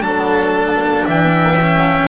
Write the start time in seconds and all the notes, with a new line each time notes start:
0.00 F#3 D4 A4 A5
1.06 E3 E5 G5
1.61 C#4